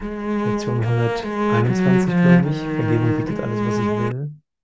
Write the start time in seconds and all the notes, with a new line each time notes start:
0.00 G#3
0.84 A#3
1.23 G#3
1.68 F#3
2.07 F3
2.43 D#3
3.30 G#3